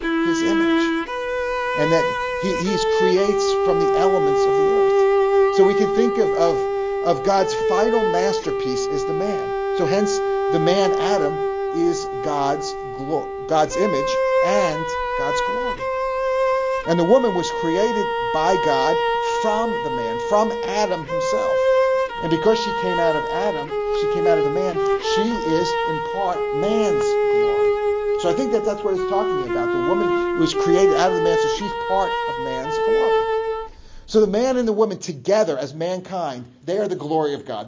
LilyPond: \new Staff \with { instrumentName = "violin" } { \time 4/4 \tempo 4 = 57 e'4 b'4. a'8 g'4~ | g'2. a'4 | g'1~ | g'4 c''4 b'4 c''4 |
ais'1 | c''4 ais'4. gis'4 g'16 a'16 | ais'4 gis'2~ gis'8 fis'8 | f'4 g'8 a'8 ais'4 a'4 | }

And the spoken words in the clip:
his image. And that he, he creates from the elements of the earth. So we can think of, of of God's final masterpiece is the man. So hence the man Adam is God's God's image and God's glory. And the woman was created by God from the man, from Adam himself. And because she came out of Adam, she came out of the man, she is in part man's glory. So I think that that's what it's talking about. The woman was created out of the man, so she's part of man's glory. So the man and the woman together as mankind, they are the glory of God.